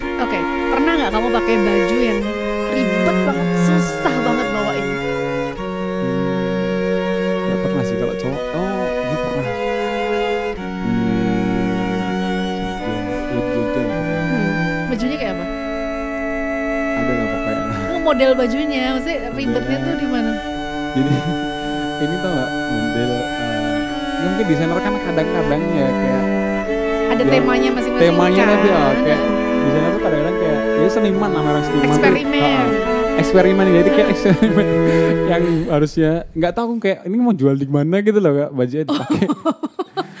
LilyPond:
<<
  \new Staff \with { instrumentName = "violin" } { \time 4/4 \tempo 4 = 54 ais'4 cis''4 dis''4 f''4~ | f''4 cis''2~ cis''8 dis''8~ | dis''8 f''4 fis''2~ fis''8~ | fis''8 g''4 e''2~ e''8~ |
e''4. fis''2~ fis''8~ | fis''2. e''4~ | e''4 d''2 cis''4 | fis''4 e''4 d''4 b'4 | }
  \new Staff \with { instrumentName = "violin" } { \time 4/4 f'4 ais'4 c''4 cis''4~ | cis''8 b'8 ais'2~ ais'8 b'8~ | b'4. ais'2 b'8~ | b'4. a'2~ a'8~ |
a'1~ | a'2 b'2 | a'8 g'8 fis'4 e'2 | fis'8 gis'8 a'2 gis'4 | }
  \new Staff \with { instrumentName = "viola" } { \time 4/4 cis'4 f'4 gis'2~ | gis'4 fis'2.~ | fis'8 gis'4 cis'2 d'8~ | d'4. cis'2~ cis'8~ |
cis'4. d'2~ d'8~ | d'1 | cis'4 d'4 b4 a4~ | a8 b8 cis'8 b16 cis'16 d'4 e'4 | }
  \new Staff \with { instrumentName = "cello" } { \time 4/4 ais2 gis8 fis8 f8 dis8 | cis4 fis2~ fis8 b8~ | b8 gis4 fis2 b8~ | b8 e4 a2~ a8~ |
a4. d'4 d4.~ | d4 d'8 cis'8 b8 a8 g4 | a4 b4 gis4 a4 | d4 a4 b4 e4 | }
>>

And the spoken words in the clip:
Oke, pernah nggak kamu pakai baju yang ribet banget, susah banget bawainnya? Hmm, nggak pernah sih kalau cowok. Oh, dulu pernah di Jogja. Ya di Jogja lah pernah. Hmm. Bajunya kayak apa? Ada lah pokoknya lah. Model bajunya, maksudnya ribetnya Modelnya- tuh di mana? Jadi ini tau nggak model eh, ya mungkin desainer kan kadang-kadang ya kayak Ada dia- temanya masing-masing temanya kan? tapi ya, kayak Nah. desainer tuh kadang-kadang kayak ya seniman nama orang seniman Eksperimen. tuh ha. eksperimen jadi kayak eksperimen yang harusnya nggak tahu kayak ini mau jual di mana gitu loh kak bajunya dipakai